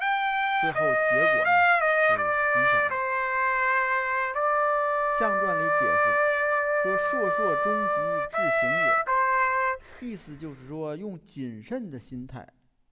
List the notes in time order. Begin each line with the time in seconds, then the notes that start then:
0.00 G5
0.74 D#5
1.45 F5
1.80 D#5
2.17 D5
2.90 C5
4.34 D5
8.33 E5
9.07 C5